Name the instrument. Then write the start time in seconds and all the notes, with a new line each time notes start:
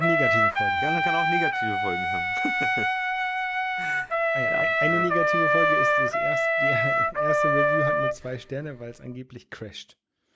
trumpet
0.00 E5
0.55 G5
1.52 F#5
4.10 E5
5.09 D5
6.11 E5
7.15 D5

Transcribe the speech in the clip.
negative Folgen haben. Ja, kann auch negative Folgen haben. ah ja, ja, eine äh, negative Folge ist das erste, die erste Review hat nur zwei Sterne, weil es angeblich crasht.